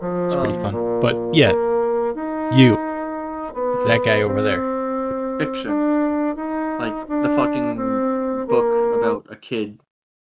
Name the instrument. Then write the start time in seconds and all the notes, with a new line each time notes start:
bassoon
0.00 F3
0.70 A#2
1.44 A#3
2.14 D#4
3.54 B3
4.25 C4
5.65 D4
6.35 D#4
7.08 D4
7.76 C4
8.46 A#3